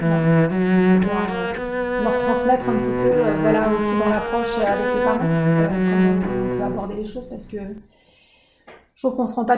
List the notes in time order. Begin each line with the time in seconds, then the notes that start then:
0.00 E3
0.50 F#3
1.03 G#3
1.28 A#3
1.57 B3
2.60 B2
3.12 D#3
3.62 G#3
4.15 A#3
4.69 B3
5.19 E3
5.70 F#3
6.26 B2